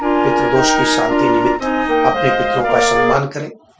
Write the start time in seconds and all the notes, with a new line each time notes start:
0.00 D4 F4 A#4 G#5
0.53 D#4 G5
0.80 G#5
1.06 D4 F4 A#5
1.59 C4 D#4 D#5 G#5
1.87 A#3 G5
2.12 G#3 C5 F5
2.63 A#3 A#4 D5
2.92 G#4